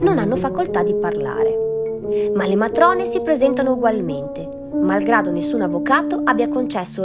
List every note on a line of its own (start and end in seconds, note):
0.00 0.32 E3
0.34 0.66 F#3
0.66 1.34 G#3
1.34 2.01 A3
2.02 2.70 G#3
2.72 3.39 A#3
3.39 4.06 B3
4.06 4.71 C#4
4.71 6.73 D4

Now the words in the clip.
non hanno facoltà di parlare. Ma le matrone si presentano ugualmente, malgrado nessun avvocato abbia concesso